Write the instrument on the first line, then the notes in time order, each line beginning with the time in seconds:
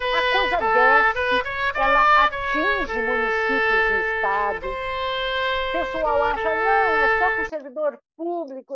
oboe
0.00 B4
0.59 A4
1.15 B4
1.44 C#5
1.74 D5
2.31 C#5
2.87 A4
4.62 C5
6.05 A#4
6.35 A4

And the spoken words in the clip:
A coisa desce, ela atinge municípios e estados. O pessoal acha, não, é só com servidor público.